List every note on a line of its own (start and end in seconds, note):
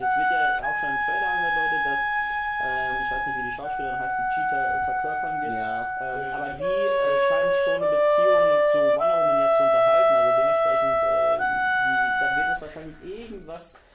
0.00 0.60 F#5
0.61 3.60 G#5
3.60 6.59 F#5
6.59 7.79 C#5
7.79 8.98 D5
8.98 11.38 E5
11.38 12.58 F#5